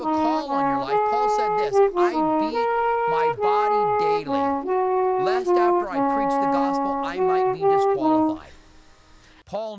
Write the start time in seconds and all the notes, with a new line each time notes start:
0.00 D#4
0.43 C#4
0.87 G#4
1.68 G4
1.90 F4
2.10 D#4
2.51 A#4
3.36 G#4
4.23 C#4
4.63 F#4
5.42 F4
5.89 C#4
7.13 F#4
7.57 G4
7.96 D#4